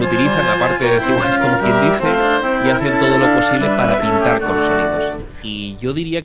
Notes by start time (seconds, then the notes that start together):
0.00 F3 F4 C5 G#5
0.22 G3
0.39 F3
0.79 A#3 C#5 G5
0.98 C4 E4 C5
1.18 C#4 F4 F5
1.39 A#4
1.59 G3 G4 E5
1.98 A3 C4 C5 F5
2.20 D4
2.41 C4 E4 G5
2.63 A#4
2.79 C#4 A4 A5
3.19 D4 F5
3.41 D4
3.58 G3 B4 E5
3.82 C#4
3.89 B3
4.00 A3 C#4 A4
4.20 G4
4.38 D3 A3 F#4 D5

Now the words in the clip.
utilizan a partes iguales como quien dice y hacen todo lo posible para pintar con sonidos. Y yo diría